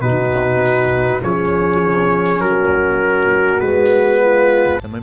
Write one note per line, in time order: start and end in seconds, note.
0.00 1.20 B2
0.00 1.21 D#4
0.00 1.22 F#4
0.00 1.21 B4
1.21 2.39 F3
1.21 3.61 C#4
1.21 2.42 G#4
1.21 2.41 C#5
2.39 3.58 F#3
2.39 4.21 F#4
2.39 3.60 A#4
3.60 4.80 G#3
3.60 4.80 B3
3.60 4.79 B4
4.21 4.80 F4